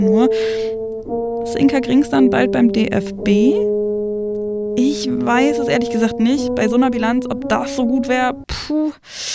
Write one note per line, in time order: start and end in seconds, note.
0.00 1.05 A3
1.08 2.12 A#3
2.12 3.17 G3
3.21 5.30 G#3
5.30 6.35 A#3
6.36 7.40 B3
7.40 8.44 C#4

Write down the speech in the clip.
nur, ist Inka Grings dann bald beim DFB? Ich weiß es ehrlich gesagt nicht. Bei so einer Bilanz, ob das so gut wäre, puh.